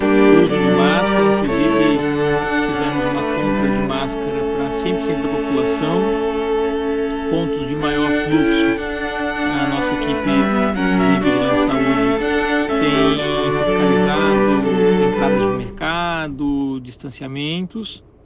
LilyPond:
<<
  \new Staff \with { instrumentName = "violin" } { \time 4/4 \tempo 4 = 123 g'4 d''2 cis''4 | fis''2. e''4~ | e''1~ | e''1 |
fis''4 g''4 fis''2~ | fis''4 e''4 fis''8 e''8 d''4 | e''4 fis''4 e''4 d''4~ | d''4 b'4 a'4 b'4 | }
  \new Staff \with { instrumentName = "violin" } { \time 4/4 d'4 a'4 ais'4 a'4~ | a'2 b'2 | a'1~ | a'1~ |
a'1 | b'2 ais'4 fis'8 d'8 | a'2~ a'8 g'8 fis'4 | a'4 g'4 a'4. g'8 | }
  \new Staff \with { instrumentName = "viola" } { \time 4/4 ais4 d'4 g'4 e'4 | d'1 | cis'1~ | cis'1 |
d'4 e'4 d'2~ | d'4 cis'8 b8 cis'4 d'8 g'8 | cis'4 d'4 cis'4 d'4~ | d'1 | }
  \new Staff \with { instrumentName = "cello" } { \time 4/4 g4 fis4 g4 a4 | d4 d'8 cis'8 b8 a8 g4 | a1~ | a1 |
d'4 cis'4 d'4. cis'8 | b8 a8 g4 fis4 b4 | a4 d'4 a4 d4 | fis4 g4 fis4 g4 | }
>>